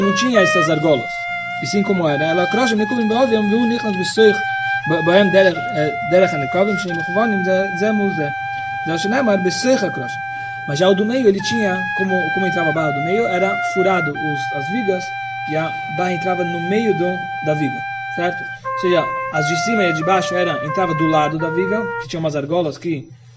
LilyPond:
\new Staff \with { instrumentName = "trumpet" } { \time 4/4 \tempo 4 = 87 cis''8 dis''8 f''2 g''4 | gis''2 g''4 gis''4 | f''2 g''2~ | g''1~ |
g''8 gis''4 g''4 f''4.~ | f''8 g''2.~ g''8~ | g''2. c''4 | f''4 d''4 c''4 ais'4 | }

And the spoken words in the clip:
não tinha essas argolas. E sim como era. Ela Mas já o do meio, ele tinha, como, como entrava a barra do meio, era furado os, as vigas e a barra entrava no meio do, da viga, certo? Ou seja, as de cima e as de baixo era, entrava do lado da viga, que tinha umas argolas que